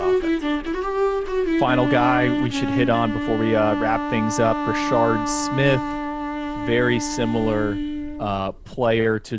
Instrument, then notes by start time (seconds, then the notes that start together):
viola
0.00 F#4
0.22 E4
0.41 D4
0.65 E4
0.74 F#4
0.82 G4
1.27 F#4
1.46 E4
1.66 D4
2.50 C#4
2.92 D4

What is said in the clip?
offense. Final guy we should hit on before we uh, wrap things up Brashard Smith, very similar uh, player to